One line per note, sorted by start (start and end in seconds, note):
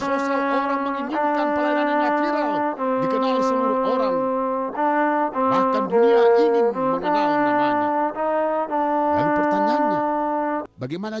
0.00 1.12 C#4
1.13 2.77 D4
2.77 4.73 C4
4.76 5.32 D4
5.33 5.89 C4
5.89 6.73 A#3
6.73 7.01 C4
7.01 8.14 D4
8.14 8.68 D#4
8.68 10.64 D4